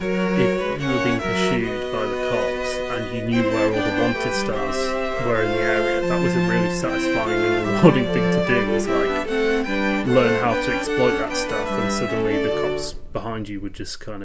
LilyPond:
<<
  \new Staff \with { instrumentName = "violin" } { \time 4/4 \tempo 4 = 149 cis''2 fis''4 e''4 | dis''1~ | dis''16 g''16 c''16 a''8 g''2 e''8.~ | e''4~ e''16 f''4.~ f''16 a''4~ |
a''4 g''4 f''4 e''8 d''8~ | d''2 e''4 fis''4 | g''4 fis''4 g''4 fis''4 | g''8 fis''8 e''4. d''4. | }
  \new Staff \with { instrumentName = "violin" } { \time 4/4 ais'4. b'8 cis''4 ais'4 | b'1~ | b'16 c''4 d''8 c''8 b'4 c''8.~ | c''1~ |
c''1~ | c''4 b'8 a'8 g'4 a'4 | b'4 c''4 b'4 a'4 | b'2 a'2 | }
  \new Staff \with { instrumentName = "viola" } { \time 4/4 fis'2 cis'4 fis'4~ | fis'1~ | fis'16 e'4 d'4 g'4.~ g'16~ | g'4~ g'16 f'2~ f'8.~ |
f'4 e'4 f'4 g'4 | a'4 g'8 f'8 e'8 d'8 c'4 | d'4 a'4 d'2~ | d'2 cis'4 fis'4 | }
  \new Staff \with { instrumentName = "cello" } { \time 4/4 fis4. gis8 ais4 fis4 | b1~ | b16 c'4 b4 a8 g8 c'8.~ | c'8. ais8 a4.~ a16 f4~ |
f4 c'4 a4 g4 | f4 g4 c'8 b8 a4 | g4 a4 b8 cis'8 d'8 cis'8 | b8 a8 g4 a4 d4 | }
>>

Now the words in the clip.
if you were being pursued by the cops and you knew where all the wanted stars were in the area, that was a really satisfying and rewarding thing to do. Was like learn how to exploit that stuff, and suddenly the cops behind you would just kind